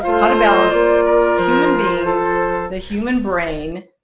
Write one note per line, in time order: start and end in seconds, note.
0.00 2.72 F4
0.00 1.04 C5
0.00 0.34 F5
0.06 0.72 A3
0.40 0.71 D#5
0.71 1.38 A#3
0.71 1.37 D5
1.05 2.05 A#4
1.37 2.72 F3
1.37 2.72 C5
2.05 2.72 A4